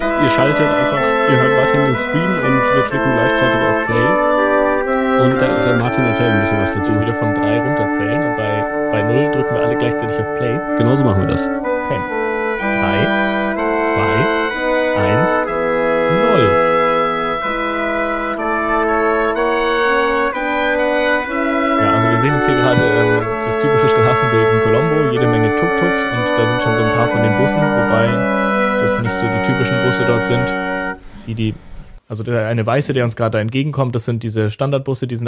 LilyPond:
<<
  \new Staff \with { instrumentName = "oboe" } { \time 4/4 \tempo 4 = 62 e''2~ e''8 d''8 c''4 | d''4 e''8 f''8 g''4 fis''4~ | fis''1~ | fis''4 g''4 fis''2 |
e''2. d''8 cis''8 | fis''4 g''8 fis''8 e''4 fis''4 | e''2 fis''2~ | fis''4 e''4 fis''2 | }
  \new Staff \with { instrumentName = "trumpet" } { \time 4/4 b'4 a'4 b'4 a'4~ | a'8 g'4. a'2~ | a'1 | b'2 c''4 b'8 a'8 |
gis'2 b'4 a'4 | cis''4 b'4. a'4 b'8 | cis''2 d''4. cis''8 | b'8 ais'8 b'4 ais'2 | }
  \new Staff \with { instrumentName = "horn" } { \time 4/4 e'8 d'8 c'4 b4 e'4 | d'4 c'8 d'8 e'4 d'4~ | d'1~ | d'4 e'2 dis'4 |
b2 e'2~ | e'8 cis'8 d'4 e'4 fis'8 gis'8 | a'2. d'4~ | d'4 cis'8 b8 cis'2 | }
  \new Staff \with { instrumentName = "bassoon" } { \time 4/4 gis4 a4 gis4 a4 | b4 c'4 cis'4 d'4~ | d'4 d2 d'8 cis'8 | b8 a8 g4 a4 b4 |
e2 gis4 a4 | ais4 b4 cis'4 d'4 | a2 d'8 cis'8 b8 a8 | g2 fis2 | }
>>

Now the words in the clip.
Ihr schaltet einfach, ihr hört weiterhin den Stream und wir klicken gleichzeitig auf Play. Und der, wieder, der, Martin erzählt ein bisschen was dazu. Soll ich wieder von drei runterzählen und bei, bei null drücken wir alle gleichzeitig auf Play. Genauso machen wir das. Okay. Drei, zwei, eins, null. Ja, also wir sehen jetzt hier gerade ähm, das typische Straßenbild in Colombo, jede Menge Tuk-Tuks und da sind schon so ein paar von den Bussen, wobei das nicht so die typischen Busse dort sind, die die, also der eine weiße, der uns gerade da entgegenkommt, das sind diese Standardbusse, die sind